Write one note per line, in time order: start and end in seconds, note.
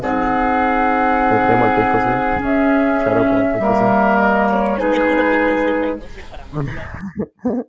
0.00 2.41 C4
0.00 2.37 D#4
0.00 3.61 G#4
0.00 2.40 F#5
2.37 3.57 C#4
2.37 3.58 C#4
2.44 4.17 E5
3.58 4.79 G3
3.58 4.77 A#3
3.58 4.79 A#4
4.17 4.48 D#5
4.49 4.79 C#5
4.77 6.01 G#3
4.77 5.97 D#4
4.77 5.99 G#4
4.77 6.00 B4